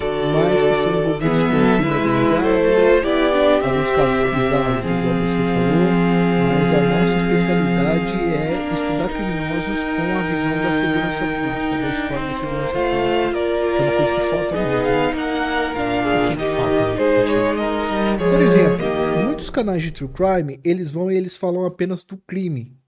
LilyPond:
<<
  \new Staff \with { instrumentName = "violin" } { \time 4/4 \tempo 4 = 99 d''2 e''2 | c''4 d''4 e''2 | f''1~ | f''2. g''4~ |
g''1~ | g''4 f''4 d''2 | dis''8 f''8 fis''4 f''4 dis''4 | c''8 cis''8 dis''4 cis''4 dis''4 | }
  \new Staff \with { instrumentName = "violin" } { \time 4/4 a'2 gis'8 a'8 b'4 | a'4 g'2. | gis'1~ | gis'2 ais'2~ |
ais'1 | c''2 ais'2 | gis'4 ais'4. gis'8 g'4 | gis'4 ais'4 gis'4 g'4 | }
  \new Staff \with { instrumentName = "viola" } { \time 4/4 fis'2 b4 e'4~ | e'8 f'8 e'8 d'8 c'2~ | c'1~ | c'2 d'4 dis'4~ |
dis'1~ | dis'4 f'2. | dis'2 d'4 dis'4~ | dis'2 gis4 ais4 | }
  \new Staff \with { instrumentName = "cello" } { \time 4/4 d2 e8 fis8 gis4 | a4 b4 c'4 c4 | f1~ | f2 ais4 dis'4~ |
dis'4 dis2 dis'8 d'8 | c'8 ais8 a4 ais2 | b4 ais4 ais,4 dis4 | gis4. g8 f4 dis4 | }
>>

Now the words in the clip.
mas que são envolvidos com crime organizado, alguns casos bizarros, igual você falou, mas a nossa especialidade é estudar criminosos com a visão da segurança pública, da história da segurança pública, que é uma coisa que falta muito, né? O que que falta nesse sentido? Por exemplo, muitos canais de true crime, eles vão e eles falam apenas do crime